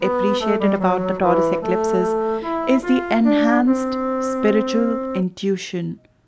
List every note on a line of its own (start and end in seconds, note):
0.00 0.40 B3
0.40 0.59 A3
0.59 0.79 G3
0.79 1.19 F#3
1.21 1.61 E3
1.61 2.41 A3
2.41 2.81 E4
2.82 3.22 F4
3.23 3.63 D4
3.66 5.23 C4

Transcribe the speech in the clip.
appreciated about the Taurus eclipses is the enhanced spiritual intuition,